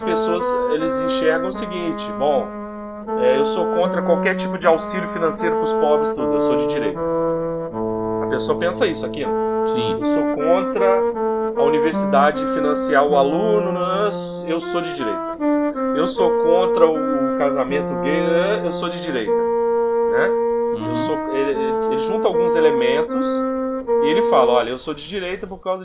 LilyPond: \new Staff \with { instrumentName = "bassoon" } { \time 4/4 \tempo 4 = 78 a8 b8 c'4 gis2 | a4 fis4 gis4 a4 | d4 e4 a,2 | a4 d'8 c'8 ais8 a8 ais8 g8 |
c'4 f2 f'8 e'8 | d'8 c'8 ais4 c'4 f4~ | f4 ais2 dis'4 | a4 ais4 c'4 ais4 | }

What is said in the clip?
pessoas, eles enxergam o seguinte, bom, é, eu sou contra qualquer tipo de auxílio financeiro para os pobres, tudo, eu sou de direita. A pessoa pensa isso, aqui. Sim. Eu sou contra a universidade financiar o aluno, eu sou de direita. Eu sou contra o, casamento gay, eu sou de direita. Né? Uhum. Eu sou, ele, ele junta alguns elementos e ele fala, olha, eu sou de direita por causa